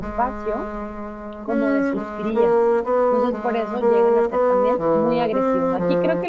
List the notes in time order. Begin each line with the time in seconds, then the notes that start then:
0.01 G#3
1.46 C#4
1.95 G#3
2.34 A#3
2.84 B3
3.31 G#3
3.80 A#3
4.30 B3
4.77 E3
5.31 C4
5.78 F3